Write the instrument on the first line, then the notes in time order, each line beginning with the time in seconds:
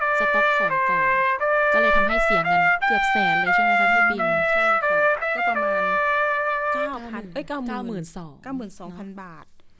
trumpet
0.00 D5
0.70 C5
1.39 D5
2.08 E5
2.44 F5
2.81 G5
3.45 F5
4.18 E5
4.82 D5
5.21 E5
5.38 F5
5.55 D5